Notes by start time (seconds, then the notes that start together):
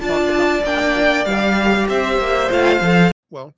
0.00 D4 F4 D5 A5
0.63 A#3 D4 G5
1.25 G3 G4 F5
1.88 C4 C5 E5
2.17 A#3
2.49 A3 F4 F5
2.81 F3 A4